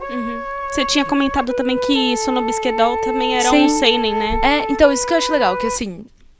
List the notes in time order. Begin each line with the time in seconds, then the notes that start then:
0.00 C#5
1.48 B4
1.94 A4
4.81 B4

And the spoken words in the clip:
Uhum. Você tinha comentado também que Sonobisquedol também era Sim. um seinen, né? É, então, isso que eu acho legal, que assim,